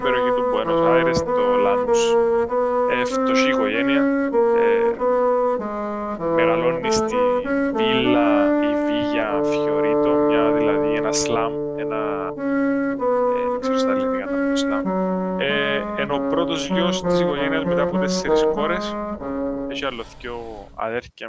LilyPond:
\new Staff \with { instrumentName = "bassoon" } { \time 4/4 \tempo 4 = 97 b4 e4 b4 ais4 | b4 c'4 cis'4 ais4 | b4 gis4 e4 a8 b8 | cis'8 a8 d'2 d4~ |
d1 | cis'4 b4 c'4 cis'4 | fis4 gis4 cis4 fis8 f8 | cis8 f8 fis8 dis8 gis4 cis4 | }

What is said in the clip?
περιοχή του Buenos Aires, το Λανούς. Ε, φτωχή οικογένεια. Ε, μεγαλώνει στη Βίλα ή Βίγια Φιωρίτο, μια δηλαδή ένα σλάμ, ένα, ε, δεν ξέρω στα ελληνικά να με το σλάμ, Ε, είναι ο πρώτος γιος της οικογένειας μετά από τέσσερις κόρες. Έχει άλλο δυο αδέρφια